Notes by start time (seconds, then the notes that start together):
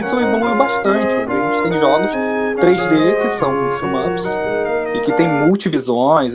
0.00 A#3 C#4 A#4 F#5
0.19 C4 D#4
0.40 C#4 F4 F5
0.47 G#4
0.65 A#4
0.83 C4 G#4 C5 D#5
1.26 D4 F4 A#4 F5
1.70 D#4 F#5
2.11 C4 G#4 G#5
2.54 C#4 F5
2.75 F3 G#4 C#5
2.95 G#3 C5 D#5
3.18 F#4
3.38 C#3 F4 G#4 C#5
3.79 F#3 F#4 A#4
4.04 F3
4.22 F#3 D#4 F#5
4.44 G#3
4.64 A#3 F5
4.85 D#5
5.08 D4 F5
5.29 G#4